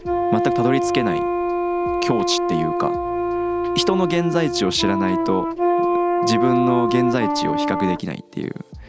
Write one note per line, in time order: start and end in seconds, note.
0.00 4.73 F4
4.74 5.54 E4
5.54 7.15 F4
7.15 7.97 D4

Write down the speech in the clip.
全くたどり着けない境地っていうか人の現在地を知らないと自分の現在地を比較できないっていう